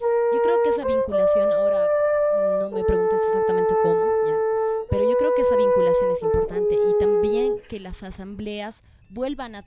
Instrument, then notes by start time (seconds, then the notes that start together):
horn
0.00 A#4
0.81 C5
1.11 D5
2.72 A4
4.89 B4
6.21 A4
6.52 G#4